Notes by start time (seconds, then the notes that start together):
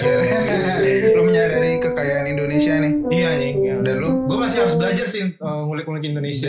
0.01 B3
0.50 F#3
0.77 G3
1.01 A3
1.52 B3
2.03 C#4
2.52 D4
3.04 B3
3.53 G3
4.05 C4
4.53 A#3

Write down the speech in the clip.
menyadari, Iya, iya, iya. lu menyadari kekayaan Indonesia nih. Iya nih. Ya. Dan lu gue masih harus belajar sih uh, ngulik-ngulik Indonesia.